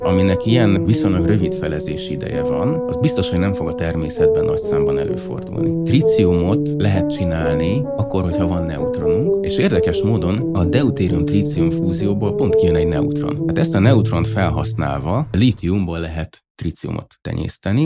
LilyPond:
\new Staff \with { instrumentName = "tuba" } { \time 4/4 \tempo 4 = 130 b4 e4 dis8 e8 fis4~ | fis4 b2.~ | b4 a4 gis4 fis4 | e4 a4 d4 d'8 cis'8 |
b4 cis'4 d'8 cis'8 b8 a8 | g4 a8 g8 fis8 e8 d8 cis8 | d4 e4 fis8 gis8 a4 | d4 e4 a,2 | }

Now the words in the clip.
Aminek ilyen viszonylag rövid felezési ideje van, az biztos, hogy nem fog a természetben nagy számban előfordulni. Tritiumot lehet csinálni akkor, hogyha van neutronunk, és érdekes módon a deutérium-tritium fúzióból pont kijön egy neutron. Hát ezt a neutront felhasználva litiumból lehet tritiumot tenyészteni.